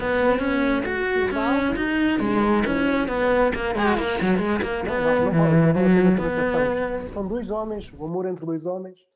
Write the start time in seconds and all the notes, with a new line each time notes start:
0.00 B3
0.38 C#4
0.85 F#4
1.30 C#4
1.75 D#4
2.19 G#3
2.65 C#4
3.07 B3
3.55 A#3
3.75 G#3
3.97 A#3
4.21 F#3
4.38 G#3
4.62 A#3
4.88 B3
5.31 E3
5.74 F#3
6.17 B3